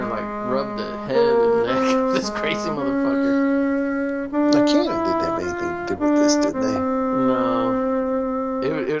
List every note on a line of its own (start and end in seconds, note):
0.00 1.09 G#3
1.12 1.66 A#3
1.66 2.21 C4
2.21 2.76 G#3
2.76 4.29 C#4
4.31 4.86 D4
4.86 5.41 E4
5.41 5.96 F4
5.98 6.52 D4
6.52 8.88 C4